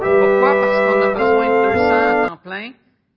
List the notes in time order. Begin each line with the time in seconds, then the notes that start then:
0.00 G3 G4 B4 E5
1.16 A3 C4 A4 F5
1.73 B3 D4